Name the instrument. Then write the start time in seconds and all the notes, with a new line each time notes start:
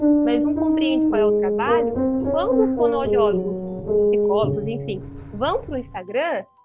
tuba
0.00 D4
0.56 D#4
1.10 G#3
1.67 A#3
1.95 C4
2.24 C#4
2.50 C4
2.76 A#3
3.05 G#3
3.30 F#3
3.86 G#3
4.42 C#3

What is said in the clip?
Mas não compreende qual é o trabalho, quando fonoaudiólogos, psicólogos, enfim, vão para o Instagram,